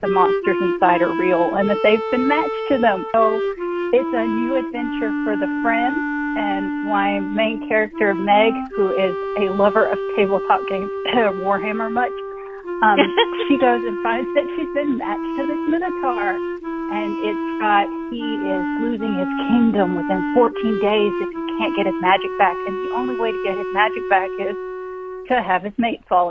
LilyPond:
\new Staff \with { instrumentName = "clarinet" } { \time 4/4 \tempo 4 = 76 g'8 f'8 e'4 a'2 | g'8 f'8 e'4 d'2~ | d'2 e'8 c'8 g'4~ | g'1 |
f'2. e'4 | f'4 e'2 d'4 | cis'4 d'4 g'8 f'8 e'4 | fis'1 | }